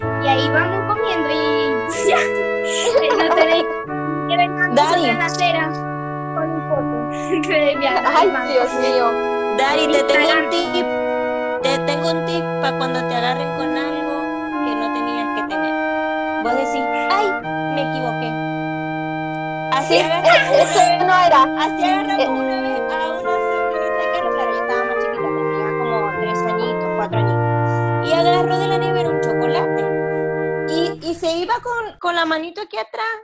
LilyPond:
<<
  \new Staff \with { instrumentName = "trumpet" } { \time 4/4 \tempo 4 = 62 a'4 cis''4 e''4 cis''4 | d''1 | e''8 fis''8 gis''4 fis''2 | gis''1 |
g''4 f''4 g''2~ | g''1 | f''8 dis''8 d''4 c''2 | ais'2 g'2 | }
  \new Staff \with { instrumentName = "horn" } { \time 4/4 e'4 a'4 b'4 a'4~ | a'1~ | a'4 gis'4 cis''4 b'4~ | b'2. ais'4~ |
ais'1~ | ais'2. c''4~ | c''4. ais'4. a'4 | f'2 dis'2 | }
  \new Staff \with { instrumentName = "trombone" } { \time 4/4 cis'4 e'2. | fis'1 | e'2. dis'4 | e'2. f'4 |
dis'4 d'4 dis'2~ | dis'1 | f'4. g'16 gis'16 g'4 f'8 dis'8 | d'4 ais2. | }
  \new Staff \with { instrumentName = "tuba" } { \time 4/4 a,4 a4 gis4 a4 | d2. d'4 | cis'4 b4 a4 b4 | e2 dis'4 d'4 |
dis'4 ais4 dis2~ | dis2 dis'8 d'8 c'8 ais8 | a4 ais4 dis4 f4 | ais,4 d4 dis2 | }
>>